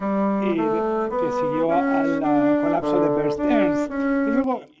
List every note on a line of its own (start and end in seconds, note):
0.00 0.55 G3
0.57 1.09 A3
1.09 1.65 B3
1.68 2.22 C#4
2.22 2.78 D4
2.80 3.36 D3
3.36 3.89 D4
3.89 4.44 C#4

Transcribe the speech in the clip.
y que siguió al colapso de Bear Stearns. Y luego,